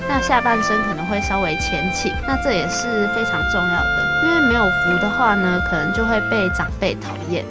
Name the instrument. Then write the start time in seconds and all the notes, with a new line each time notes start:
oboe
0.00 C5
0.30 D5
0.97 G5
2.22 F5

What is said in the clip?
那下半身可能会稍微前那这也是非常重要的，因为没有福的话呢，可能就会被长辈讨厌。